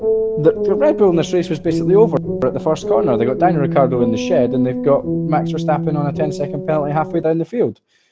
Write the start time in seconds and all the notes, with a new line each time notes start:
0.00 A3
0.55 G#3
1.10 F#3
1.67 E3
2.26 F#3
2.82 G#3
3.37 E3
3.92 B3
5.03 E3
6.15 F#3